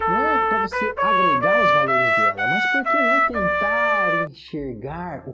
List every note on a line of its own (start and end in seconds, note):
0.00 0.71 A4
0.72 0.95 B4
0.97 1.41 C#5
1.41 1.87 D5
1.87 2.34 E5
2.37 2.84 F#5
2.85 3.32 E5
3.33 4.27 D5